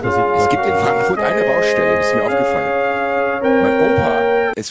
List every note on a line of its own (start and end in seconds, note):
0.00 1.15 C#4
0.00 0.57 F4
0.00 0.57 G#4
0.00 1.15 F5
0.57 1.13 F#4
0.57 1.16 A#4
1.15 2.28 G#3
1.15 3.40 G#4
1.15 2.28 C5
1.15 2.27 D#5
2.27 3.42 C#4
2.27 4.54 C#5
2.27 3.41 F5
3.40 3.96 C4
3.40 4.53 A#4
3.40 4.54 G5
3.96 4.53 A#3